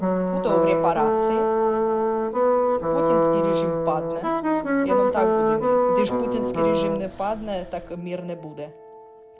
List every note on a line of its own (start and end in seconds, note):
0.00 0.46 F#3
0.46 0.92 E3
0.95 2.32 A3
2.32 2.78 B3
2.81 4.20 E3
4.22 4.42 E4
4.42 4.63 D#4
4.63 4.87 C#4
4.87 5.11 B3
5.15 5.59 A3
5.59 6.06 B3
6.07 6.53 B2
6.53 7.00 E3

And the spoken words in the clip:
буде репарації– путінський режим падне, і нам так буде мір. Když путінський режим не падне, так мір не буде.